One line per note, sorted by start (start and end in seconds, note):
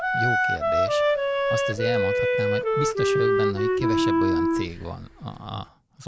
0.00 0.58 F#5
0.59 0.87 E5
0.87 1.15 D5
1.15 1.74 C#5
1.77 2.63 B4
2.63 2.92 A4
2.95 3.53 G4
3.53 3.79 F#4
3.79 4.66 E4